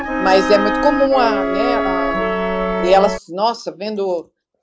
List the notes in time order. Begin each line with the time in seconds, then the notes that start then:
0.00 C4 D#4 D#5 G#5
1.09 C#4 G#4 C#5 E5
2.13 F#3 A4